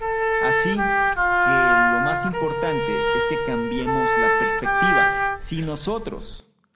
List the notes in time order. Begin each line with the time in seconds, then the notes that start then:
0.00 A4
0.77 G4
1.15 F4
2.32 A#4
3.85 A4
4.63 G4